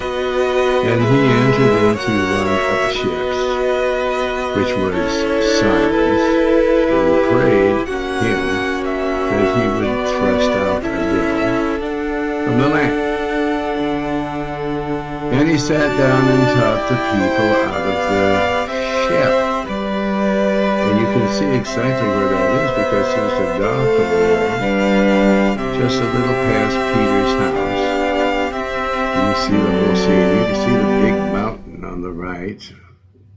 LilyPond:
<<
  \new Staff \with { instrumentName = "violin" } { \time 4/4 \tempo 4 = 61 dis''4 e''4 fis''8 e''8 dis''4~ | dis''4 cis''4 b'2 | fis''4 e''4 d''4 e''4 | fis''1 |
a''4 g''4 f''4 e''4 | d''2 e''2 | f''2 e''2 | f''4 e''4 d''2 | }
  \new Staff \with { instrumentName = "violin" } { \time 4/4 b'2 cis''4 b'4~ | b'4 a'2 g'4 | fis'2. a'4~ | a'1 |
d''4. c''8 d''4 c''4 | b'2 c''2~ | c''4 b'4 g'2~ | g'2 a'4 g'4 | }
  \new Staff \with { instrumentName = "viola" } { \time 4/4 fis'4 gis'4 fis'2~ | fis'4 e'2. | cis'2 b4 e'4 | d'1 |
fis'4 g'2.~ | g'1 | a'4 d'4 c'2 | d'4 c'2 b4 | }
  \new Staff \with { instrumentName = "cello" } { \time 4/4 b4 gis4 ais4 b4~ | b4 cis'8 d'8 e'2 | ais2 b4 cis'4 | d'2 d2 |
d'4 e'4 b4 c'4 | g2 c'4 b4 | a4 g4 c4 c'4 | b4 c'4 fis4 g4 | }
>>